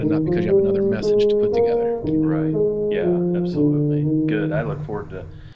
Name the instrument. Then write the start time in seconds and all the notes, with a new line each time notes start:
tuba
0.00 D#3
0.26 F3
0.47 G3
1.01 G#3
1.52 A#3
2.03 D#3
2.52 G#3
3.02 F3
3.54 D3
4.02 D#3